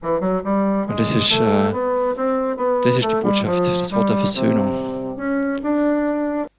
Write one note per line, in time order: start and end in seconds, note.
0.02 0.20 E3
0.20 0.41 F#3
0.44 0.87 G3
0.87 1.29 G#3
1.29 1.72 A3
1.72 2.15 B3
2.16 2.57 C4
2.57 3.00 B3
3.01 3.23 A3
3.23 3.44 G3
3.45 3.88 F3
3.91 4.33 G3
4.33 5.17 C3
5.17 5.60 C#4
5.62 6.47 D4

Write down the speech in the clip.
Und das ist äh, das ist die Botschaft, das Wort der Versöhnung.